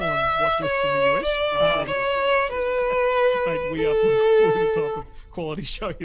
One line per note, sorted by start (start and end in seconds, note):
0.00 0.62 E5
0.62 1.22 C#5
1.22 1.85 D5
1.87 2.49 C#5
2.49 3.74 B4
3.77 5.02 A4